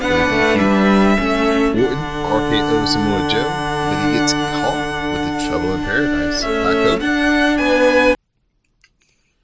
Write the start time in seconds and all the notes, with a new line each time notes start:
0.00 B3 D4 B4 F#5
0.29 A3
0.58 G3 E5
1.16 A3 C#4 A4
1.74 D3 D4 F#5
5.83 D4
6.41 A3 C#4 E5
6.99 D4 F#5
7.57 B3 B4 G#5